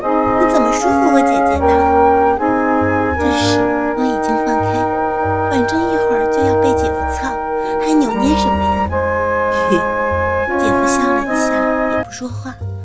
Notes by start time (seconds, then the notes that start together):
0.00 C4 D#4 G#4 D#5
0.79 C#4 F5
1.58 A#3 A#4 G5
2.35 C4 D#4 G#4 G#5
3.14 A#3 D4 A#4
3.93 D#4 G5
5.54 D#3
8.08 G3 A#5
8.89 G#3 C5 G#5
10.43 C#4 F4 C#5
11.25 C4 D#4 D#5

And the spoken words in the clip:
你怎么舒服我姐姐的？”这时我已经放开，反正一会儿就要被姐夫操，还扭捏什么呀？嘿，姐夫笑了一下，也不说话。